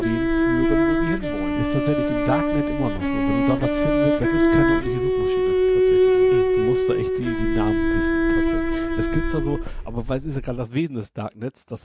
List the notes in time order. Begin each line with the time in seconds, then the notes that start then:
0.00 E4
1.21 D4
2.99 C#4
3.61 D4
4.22 E4
4.82 F#4
7.23 E4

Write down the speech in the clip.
dem führen, wo sie hinwollen. Ist tatsächlich im Darknet immer noch so. Wenn du da was finden willst, da gibt's keine ordentliche Suchmaschine, tatsächlich. Mhm. Du musst da echt die, die Namen wissen, tatsächlich. Es gibt's da so, aber weil es ist ja gerade das Wesen des Darknets, dass